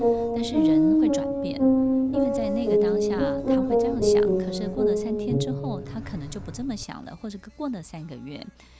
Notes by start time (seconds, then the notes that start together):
0.00 A#3
0.53 D#4
1.06 C#4
1.59 C4
2.13 C#4
2.65 G#3
3.18 C#4
3.46 C4
3.69 A#3
4.00 G#3
4.25 F#3
4.76 G#3
5.30 C#3